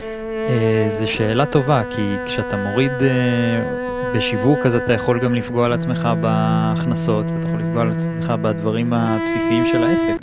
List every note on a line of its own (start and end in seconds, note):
0.00 1.13 A3
1.16 5.69 B3
5.69 9.05 E3
9.05 10.17 E4